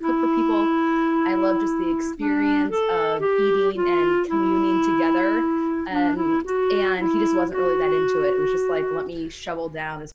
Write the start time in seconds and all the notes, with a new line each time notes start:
0.00 E4
2.17 D4
2.69 A4
3.19 G4
3.74 F4
4.26 E4
5.90 D4
6.15 E4
6.44 F#4
6.97 E4
7.50 F#4